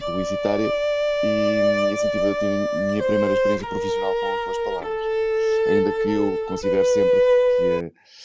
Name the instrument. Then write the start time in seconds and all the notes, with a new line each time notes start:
violin
0.00 D5
2.99 C5
3.62 A#4
4.82 A4
6.62 B4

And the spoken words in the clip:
publicitária e, e assim tive, tive a minha primeira experiência profissional com, com as palavras. Ainda que eu considere sempre que